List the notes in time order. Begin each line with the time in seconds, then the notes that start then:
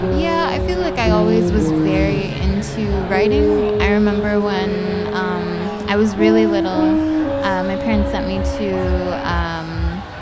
0.00 F#3
1.04 F3
1.57 D#3
2.07 C#3
3.09 G#3
6.18 E4
6.73 D#4
7.21 C#4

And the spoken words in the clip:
Yeah, I feel like I always was very into writing. I remember when um, I was really little, uh, my parents sent me to um,